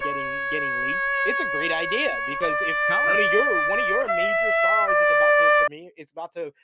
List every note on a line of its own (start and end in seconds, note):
0.00 2.41 C#5
2.41 4.03 D5
4.07 4.87 E5
4.87 5.68 D5